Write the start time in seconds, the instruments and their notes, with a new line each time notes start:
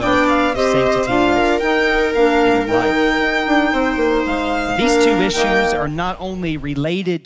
0.00 bassoon B3, clarinet D4, viola D5, violin G5
0.28 violin F5
0.54 bassoon C4, clarinet G4, viola C5, violin D#5
1.06 bassoon D4, clarinet F4, violin F5
1.35 viola A#4
1.59 clarinet D#4, bassoon D#4, violin G5
2.14 bassoon A#3, clarinet D4, violin F5
2.66 bassoon D#3, clarinet D#4, violin G5
3.18 bassoon D#4
3.46 bassoon D4
3.72 bassoon C4, viola C5
3.96 bassoon A#3
4.25 bassoon G#3, violin F5
4.77 bassoon A#3, clarinet D4, viola A#4
5.31 bassoon D#3, clarinet A#3, violin G5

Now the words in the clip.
of the sanctity of human life. These two issues are not only related